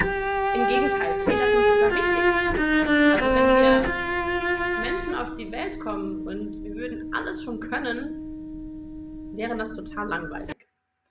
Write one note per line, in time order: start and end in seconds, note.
0.00 1.26 G4
1.30 1.90 G#4
1.90 2.54 F4
2.57 2.86 D#4
2.86 3.18 D4
3.19 3.83 C4
3.86 5.12 F4
5.12 10.52 D#4